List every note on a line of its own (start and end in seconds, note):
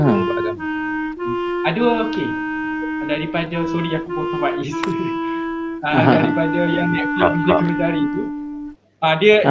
0.00 0.56 F4
0.56 1.14 D#4
1.16 1.74 F4
1.74 3.48 D#4
3.50 4.06 E4
4.06 4.64 F4
4.69 5.81 E4
5.81 8.72 D4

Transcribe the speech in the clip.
ha. agama. Ada okey. Daripada sorry aku potong Faiz. uh, Aha. daripada yang Netflix Ah, ah. dokumentari tu. Ah dia Ah.